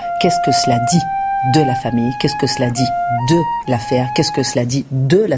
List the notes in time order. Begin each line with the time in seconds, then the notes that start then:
0.00 F5
0.91 G5
1.81 G#5
2.75 F5
3.17 A#5
3.64 G#5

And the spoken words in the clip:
Qu'est-ce que cela dit de la famille, qu'est-ce que cela dit de l'affaire, qu'est-ce que cela dit de la